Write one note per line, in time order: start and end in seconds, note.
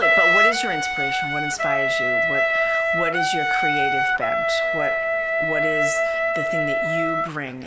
0.01 0.52 E5
0.52 1.56 F#5
1.58 3.13 E5
3.13 4.18 F#5
4.20 7.29 E5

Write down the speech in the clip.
it, but what is your inspiration? What inspires you? What, what is your creative bent? What, what is the thing that you bring